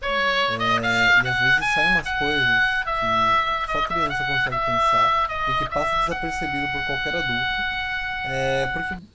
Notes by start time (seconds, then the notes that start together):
0.02 C#5
0.59 D#5
0.82 F5
1.24 F#5
1.60 G#5
2.05 F#5
2.86 E5
3.67 D#5
3.89 E5
4.09 F#5
4.51 E5
5.28 D#5
5.71 E5
6.10 F#5